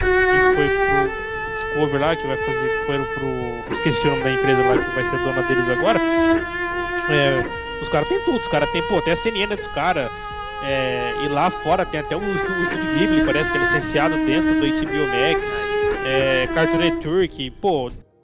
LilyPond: \new Staff \with { instrumentName = "cello" } { \time 4/4 \tempo 4 = 113 fis'4 g'4 a'2~ | a'2. ais'4 | g'4 f'2 e'4 | f'2 ais'2~ |
ais'2 gis'2~ | gis'2. g'8 f'8 | dis'4 f'4 dis'2 | g'4 gis'4 g'8 f'8 e'4 | }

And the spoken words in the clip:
e foi pro Discovery lá, que vai fazer, que foram pro... Esqueci o nome da empresa lá, que vai ser dona deles agora. É, os caras têm tudo, os caras têm, pô, tem a CNN dos caras. É, e lá fora tem até o, o estúdio Ghibli, parece que é licenciado dentro do HBO Max. É, Cartoon Network, pô,